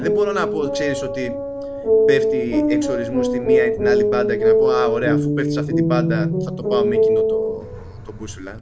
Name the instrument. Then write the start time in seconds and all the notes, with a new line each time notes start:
tuba
0.00 G#3
0.61 C#4
1.84 A3
2.51 D4
2.81 C#4
3.13 B3
3.44 A3
3.78 G#3
4.39 A3
5.02 D3
5.69 E3
6.31 F#3
6.63 G#3
6.92 A3